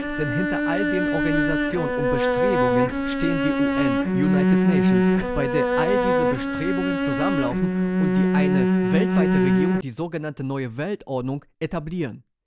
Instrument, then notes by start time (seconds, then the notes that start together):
cello
0.00 D4
1.74 B3
2.90 C#4
4.04 F#3
5.20 B3
6.35 C#4
7.51 F#3